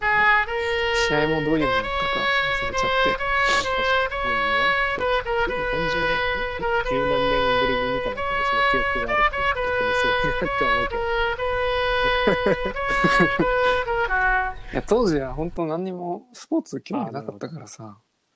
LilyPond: \new Staff \with { instrumentName = "oboe" } { \time 4/4 \tempo 4 = 132 gis'4 ais'2~ ais'8 c''8 | cis''2 c''4 cis''4 | c''4 cis''2 b'8 ais'8 | b'2~ b'8 ais'8 b'4~ |
b'2 cis''2 | d''8 cis''8 b'2 cis''4 | ais'4 b'2. | cis''4. b'4 ais'8 fis'4 | }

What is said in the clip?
もう試合もどういうのだったか忘れちゃって。あ確かに。でもなんて、何十年、十何年ぶりに見た中でその記憶があるっていうのは逆にすごいなって思うけどね。いや、当時は本当何にもスポーツ興味なかったからさ、